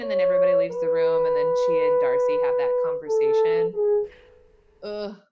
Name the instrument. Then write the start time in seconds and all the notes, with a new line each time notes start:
horn
0.00 C#5
0.69 B4
3.05 A4
3.73 G#4